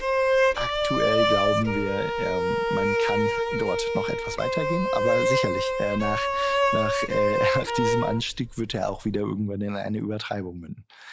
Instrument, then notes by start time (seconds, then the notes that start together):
violin
0.00 C5
0.55 D5
1.64 A#4
4.38 C5
6.00 C#5
7.09 C5
7.65 A#4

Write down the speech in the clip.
aktuell glauben wir, ähm, man kann dort noch etwas weitergehen, aber sicherlich äh, nach, nach, äh, nach diesem Anstieg wird er auch wieder irgendwann in eine Übertreibung münden.